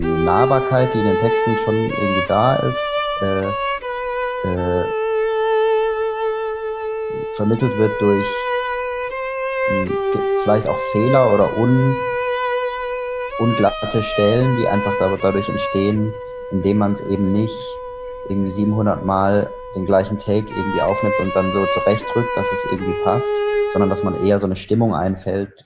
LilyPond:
\new Staff \with { instrumentName = "violin" } { \time 4/4 \tempo 4 = 79 g'4 a'4. cis''8 d''4~ | d''8 cis''8 b'4 a'2~ | a'2 b'2 | c''4 g'4 c''4 b'4~ |
b'4. cis''8 dis''4 b'4 | cis''4 b'2.~ | b'2. ais'8 c''8 | cis''4 b'4 gis'2 | }